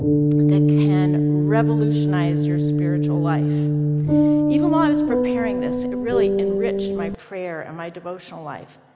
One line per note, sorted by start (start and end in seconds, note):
0.00 4.07 D3
4.08 5.07 D4
5.07 6.09 B3
6.10 7.12 G3